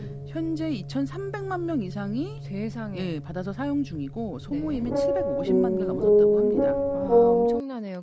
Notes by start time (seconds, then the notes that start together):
0.00 C#3
4.90 C#4
5.45 F#3
6.00 G#3
6.56 C#4
7.09 A#3